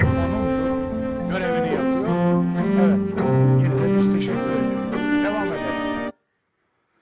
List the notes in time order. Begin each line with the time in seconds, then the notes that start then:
0.02 C4
1.41 B3
1.76 C4
2.06 F3
2.61 G3
3.21 C3
3.78 G3
4.34 C4
4.95 D4
5.54 D#4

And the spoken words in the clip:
onundur. Görevini yapıyor. Evet, yine de biz teşekkür ediyoruz. Devam edelim.